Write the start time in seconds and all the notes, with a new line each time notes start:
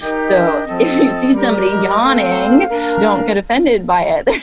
0.00 D#3 D#4 G4 D#5
0.33 D4
0.64 F3 C4 A4
1.31 G3 G4 A#4 D5
1.70 D#5
2.01 A3 C4 C5 F5
2.68 A#3 D4 A#4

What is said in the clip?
So if you see somebody yawning, don't get offended by it.